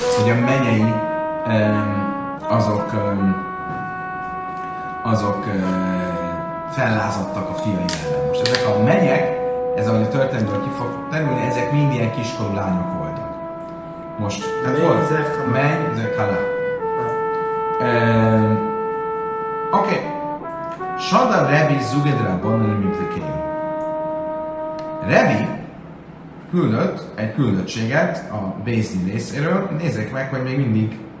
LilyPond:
\new Staff \with { instrumentName = "trombone" } { \time 4/4 \tempo 4 = 75 b8 cis'8 dis'4 cis'4 dis'8 e'8 | fis'2. e'4~ | e'4 dis'4 b2~ | b4 cis'4 d'4 e'4~ |
e'2 a'2 | b'4 a'2.~ | a'4 d'8 e'8 fis'2 | g'8 gis'8 dis'2. | }